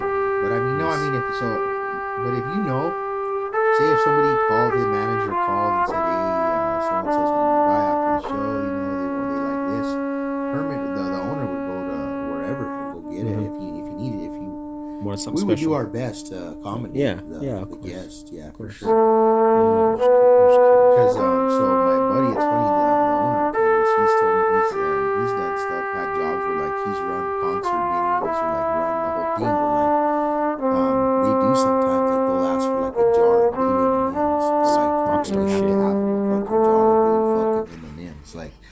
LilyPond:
\new Staff \with { instrumentName = "trombone" } { \time 4/4 \tempo 4 = 51 g'2. a'4 | g'8 f'8 e'4 d'4 cis'4~ | cis'2. d'4~ | d'1 |
a4 b4 c'4 d'4 | a'4 g'2~ g'8 f'8 | e'4 d'4 c'2 | ais8 c'8 d'4 g4 a4 | }